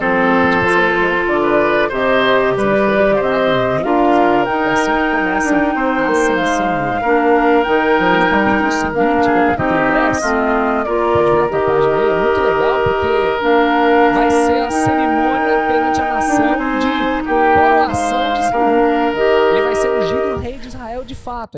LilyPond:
<<
  \new Staff \with { instrumentName = "flute" } { \time 4/4 \tempo 4 = 94 c''2 d''4 dis''4 | d''4 dis''4 f''4 g''4~ | g''2 f''2 | g''2 f''4 dis''4~ |
dis''4 d''4 dis''2~ | dis''4 f''2 g''4~ | g''2 gis''4 g''4 | f''2 dis''2 | }
  \new Staff \with { instrumentName = "oboe" } { \time 4/4 a'2~ a'16 b'8. c''4 | b'4 c''4 ais'2~ | ais'4 c''2 ais'4~ | ais'2~ ais'8 gis'8 g'4 |
f'4 ais'2.~ | ais'1~ | ais'2 c''4 g'4 | c''4 ais'2. | }
  \new Staff \with { instrumentName = "clarinet" } { \time 4/4 c'4 f'2 g'4~ | g'2 f'4 dis'4~ | dis'2. d'4 | dis'2 d'4 dis'4 |
c'4 f'4 g'2~ | g'4 d'2 dis'4~ | dis'1~ | dis'4 d'4 g'2 | }
  \new Staff \with { instrumentName = "bassoon" } { \time 4/4 f2 d4 c4 | g4 c'4 d'4 dis'4~ | dis'8 d'8 c'8 ais8 gis4 ais4 | dis8 f8 g8 gis8 ais4 c'4 |
a4 ais4 dis2~ | dis4 ais2 dis'4 | dis4 dis'8 d'8 c'4 ais4 | gis4 ais4 dis2 | }
>>